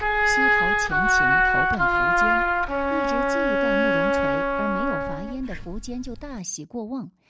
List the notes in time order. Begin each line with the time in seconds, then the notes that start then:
0.00 G#4
0.90 F#4
1.77 F4
2.67 C#4